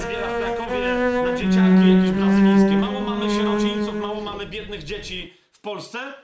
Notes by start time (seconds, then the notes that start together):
0.00 A#3
0.69 B3
1.41 F#3
2.13 G3
2.83 G#3